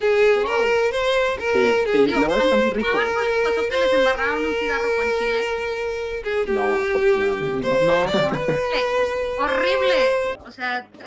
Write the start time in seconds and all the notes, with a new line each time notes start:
0.00 G#4
0.46 A#4
0.91 C5
1.39 A#4
1.85 G#4
2.09 A#4
2.28 C5
2.79 A#4
3.69 C5
4.15 A#4
6.23 G#4
6.46 G4
7.62 C5
8.06 D5
8.33 B4
9.46 C5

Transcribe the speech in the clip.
Wow. Sí, sí la verdad está muy rico. ¿No les pasó que les embarraron un cigarro con chile? No, afortunadamente. No. Horrible, horrible. O sea,